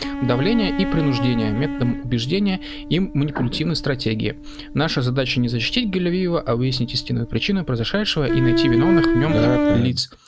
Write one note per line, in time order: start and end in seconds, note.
0.00 2.02 C#4
2.02 8.23 D4
8.27 9.28 E4
9.28 9.79 D4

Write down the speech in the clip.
давления и принуждения, методом убеждения и манипулятивной стратегии. Наша задача не защитить Гелевиева, а выяснить истинную причину произошедшего и найти виновных в нем да, да. лиц.